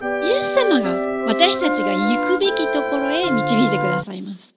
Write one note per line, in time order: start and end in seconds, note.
0.00 0.81 B3
0.00 1.61 G4
0.00 1.19 D5
0.00 0.81 G5
0.81 1.60 C4
0.81 1.60 E5
1.19 2.00 C5
1.60 2.41 D4
1.60 2.42 F4
1.60 2.41 F5
2.01 2.42 B4
2.43 3.23 A3
2.43 3.22 E4
2.43 3.63 C5
2.43 3.23 G5
3.22 4.04 D3
3.22 4.03 F4
3.22 4.04 F5
3.63 4.04 B4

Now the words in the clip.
イエス様が私たちが行くべきところへ導いてくださいます。